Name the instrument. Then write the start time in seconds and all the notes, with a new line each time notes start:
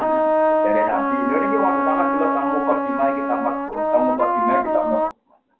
trombone
0.00 D#4
0.91 C#4
3.73 D#4
4.18 F4
4.64 D#4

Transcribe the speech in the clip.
Dari Nabi, ini wong sama kalau kamu kodimai kita masuk, kamu kodimai kita masuk.